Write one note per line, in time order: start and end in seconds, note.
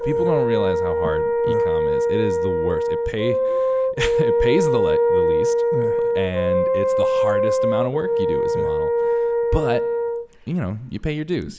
0.00 3.16 A#4
3.17 3.95 C5
3.96 6.33 A#4
6.33 7.91 C5
7.92 10.29 A#4